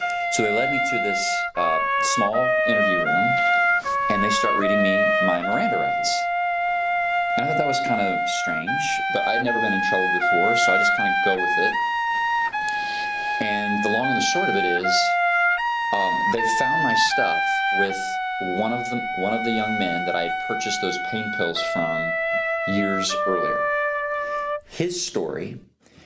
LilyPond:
\new Staff \with { instrumentName = "trumpet" } { \time 4/4 \tempo 4 = 78 f''2 cis''4 dis''4 | f''4 cis''4 dis''4 f''4~ | f''2.~ f''16 g''8.~ | g''16 gis''4 f''4 g''8 gis''8 ais''8.~ |
ais''16 gis''2 g''4 f''8.~ | f''16 ais''4 a''4 g''4 fis''8.~ | fis''1 | e''2 d''2 | }